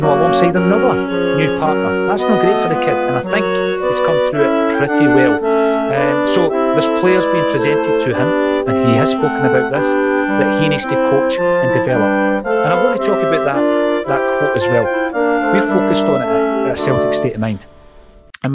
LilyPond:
<<
  \new Staff \with { instrumentName = "clarinet" } { \time 4/4 \tempo 4 = 111 fis'4 ais'4 cis''4 ais'4 | dis''4 b'4 cis''4 d''4 | e''8. g''16 fis''4 e''4 d''4 | e''4 d''4 c''4 d''4 |
e''4 fis''4 g''2~ | g''4 a''4 g''4 f''4 | e''4 d''4 g''4 a''8 g''8 | f''4 e''2 d''4 | }
  \new Staff \with { instrumentName = "horn" } { \time 4/4 cis'4 fis'4 gis'4 fis'4~ | fis'4 f'4 ais'4 b'4 | a'2.~ a'8 g'8~ | g'8 a'8 b'4 a'4 g'4~ |
g'4 a'4 g'4 b'4 | c''2 b'4 c''4~ | c''4 ais'4 c''2 | d''8 c''8 ais'4 a'8 g'8 fis'4 | }
  \new Staff \with { instrumentName = "clarinet" } { \time 4/4 ais4 cis'2. | b2 fis'2 | e'4 d'4 cis'4 d'4 | e'2. d'4 |
c'2 d'2 | e'4 f'8 e'8 d'4 a'4 | g'4 f'4 g'4 f'8 e'8 | d'2 cis'4 a4 | }
  \new Staff \with { instrumentName = "bassoon" } { \time 4/4 fis,4 fis4 f4 fis4 | b8 a8 gis4 fis4 b4 | cis'4 d'4 a4 b4 | c'4 gis4 a4 b4 |
c'4 a4 b4 g4 | c'4 f4 g4 a8 b8 | c'4 d'4 e'4 f'4 | ais8 a8 g4 a4 d4 | }
>>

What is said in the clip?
know, alongside another new partner. That's not great for the kid. And I think he's come through it pretty well. Um, so player's been presented to him and he has spoken about this, that he needs to coach and develop. And I want to talk about that, that quote as well. We've focused on it at, a Celtic State of Mind, and